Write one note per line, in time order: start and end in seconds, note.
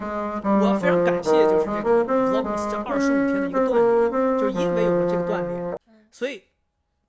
0.00 0.41 G#3
0.43 0.80 G3
0.80 1.21 F3
1.24 1.65 D#3
1.65 1.83 G#3
1.83 2.04 A#3
2.07 2.43 C4
2.43 2.84 G#3
2.88 3.50 C#4
3.52 3.71 C4
3.71 4.11 A#3
4.11 4.52 C4
4.54 5.77 F3